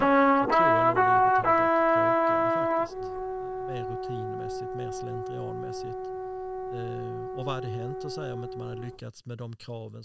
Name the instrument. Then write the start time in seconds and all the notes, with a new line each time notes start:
trombone
0.00 C#4
0.50 E4
0.95 F#4
1.44 E4
2.89 F#4